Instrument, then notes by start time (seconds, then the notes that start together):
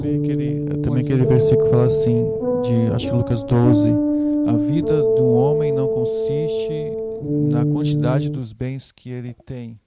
tuba
0.00 D3
1.23 A3
2.40 B3
3.02 C#4
3.61 D4
4.81 A3
7.21 D3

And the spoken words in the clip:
Também aquele, também aquele versículo fala assim, de acho que Lucas 12, a vida de um homem não consiste na quantidade dos bens que ele tem.